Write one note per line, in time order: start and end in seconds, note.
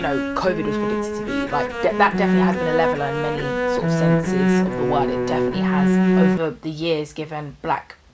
0.00 0.41 C#4
0.45 1.27 G#3
1.27 1.49 C#4
1.50 1.70 B3
1.70 1.90 A#3
1.90 2.11 G#3
2.12 2.53 F#3
2.53 2.96 B3
2.96 3.38 A#3
3.40 3.81 B3
3.81 4.23 E3
4.26 4.66 F#3
4.66 5.51 B2
5.53 6.38 F#3